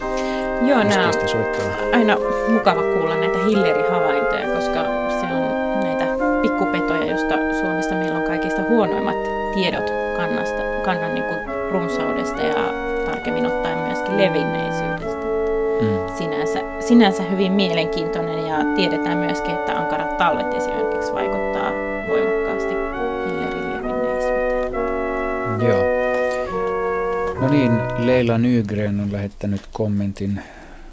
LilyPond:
<<
  \new Staff \with { instrumentName = "trumpet" } { \time 4/4 \tempo 4 = 68 c''2~ c''8 d''8 e''4 | f''4 g''2 f''4 | g''2 ais''4 gis''4~ | gis''4 e''4 fis''2 |
g''4 e''2.~ | e''4 fis''2. | e''2 fis''4 dis''4 | e''4 dis''4 cis''4 b'4 | }
  \new Staff \with { instrumentName = "horn" } { \time 4/4 g'2 c''4 ais'4 | c''4 d''4 c''4. ais'8~ | ais'2. c''4~ | c''4 gis'4 ais'4 b'4~ |
b'4 a'2.~ | a'2. b'4~ | b'4 a'8 g'8 fis'2~ | fis'1 | }
  \new Staff \with { instrumentName = "trombone" } { \time 4/4 dis'2~ dis'8 f'8 g'4 | gis'4 g'8 f'8 dis'4 f'4 | dis'1~ | dis'4 cis'2 d'4~ |
d'4 cis'2.~ | cis'4 d'2.~ | d'4 cis'2 b4 | cis'4 b4 ais4 dis'4 | }
  \new Staff \with { instrumentName = "tuba" } { \time 4/4 c'4 ais4 gis4 g4 | a4 b4 c'4 d'4 | dis'2 g4 gis4~ | gis4 cis'8 b8 ais4 b4 |
e4 a2.~ | a4 d'4 cis'4 b8 a8 | g4 a4 ais4 b4 | ais4 b4 fis4 b,4 | }
>>